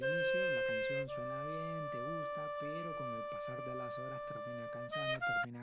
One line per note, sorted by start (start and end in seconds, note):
0.01 1.06 C5
1.06 4.90 D5
4.90 5.17 D#5
5.20 5.45 F5